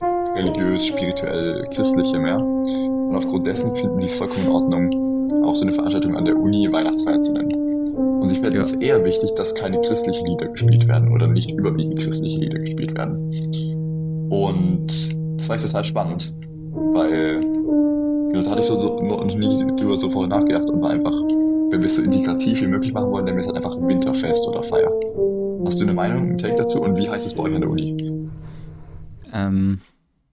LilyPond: \new Staff \with { instrumentName = "tuba" } { \time 4/4 \tempo 4 = 68 f'8 dis'8 cis'4 c'2 | b4 c'4 d'4 dis'4 | d'4 c'4 a4 ais4 | ais,4 dis2.~ |
dis2. dis'4 | d'4 ais4 c'4 d'4 | dis'4 c'4 b4 c'8 ais8 | a8 g8 f4 ais4 dis4 | }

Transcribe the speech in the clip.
religiös, spirituell, christliche mehr. Und aufgrund dessen finden sie es vollkommen in Ordnung, auch so eine Veranstaltung an der Uni Weihnachtsfeier zu nennen. Und sie finden Ja. es eher wichtig, dass keine christlichen Lieder gespielt werden oder nicht überwiegend christliche Lieder gespielt werden. Und das war echt total spannend, weil genau, da hatte ich so, so noch nie drüber so vorher nachgedacht und war einfach, wenn wir es so integrativ wie möglich machen wollen, wir es halt einfach Winterfest oder Feier. Hast du eine Meinung, einen Take dazu? Und wie heißt es bei euch an der Uni? Ähm,